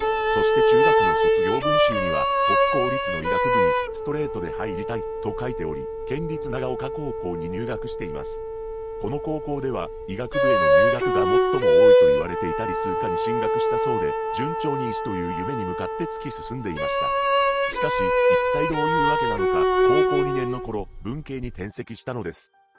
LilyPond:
\new Staff \with { instrumentName = "violin" } { \time 4/4 \tempo 4 = 93 a'2~ a'8 d''8 cis''4~ | cis''4 b'4 a'2~ | a'1~ | a'1 |
cis''4 fis'4 b'4 a'4~ | a'1~ | a'2 cis''4. b'8~ | b'4 ais'4 fis'2 | }